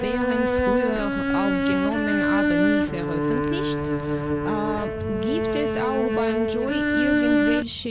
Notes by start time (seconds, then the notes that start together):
0.00 B3
0.98 C#4
1.92 D4
2.87 D3
4.78 A3
6.68 D4